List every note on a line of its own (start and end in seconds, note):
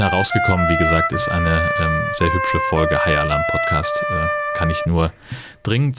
0.00 0.27 G5
0.30 0.56 F5
0.56 1.11 E5
1.12 2.19 D5
2.19 2.74 C5
2.75 3.29 D5
3.29 3.82 E5
3.82 4.91 D5